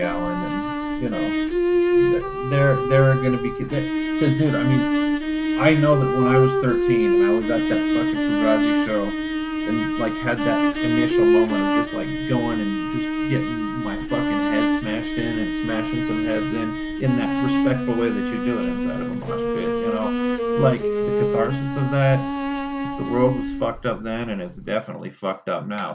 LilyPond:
\new Staff \with { instrumentName = "viola" } { \time 4/4 \tempo 4 = 81 d'4. dis'8 f'4 g'4~ | g'4 dis'4 d'4 dis'4 | g'4 f'4 dis'4 d'4 | dis'2 d'8 dis'8 f'8 d'8 |
dis'2. d'4 | dis'2. cis'4 | b2 ais4 b8 ais8 | gis4 cis'2. | }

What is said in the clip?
Allen, and you know, th- there, there are going to be kids because, dude, I mean, I know that when I was 13 and I was at that fucking Fugazi show, and like had that initial moment of just like going and just getting my fucking head smashed in and smashing some heads in in that respectful way that you do it inside of a mosh pit, you know, like the catharsis of that the world was fucked up then and it's definitely fucked up now.